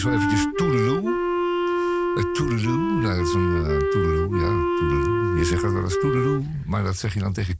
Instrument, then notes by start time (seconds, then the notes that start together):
clarinet
0.00 D4
0.52 G4
1.02 F4
2.61 E4
3.15 F4
3.65 G4
4.29 F4
5.88 G4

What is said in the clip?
zo eventjes Toedeloe. Uh, Toedeloe, nou dat is een uh, Toedeloe, ja, Toedeloe. Je zegt dat wel eens Toedeloe, maar dat zeg je dan tegen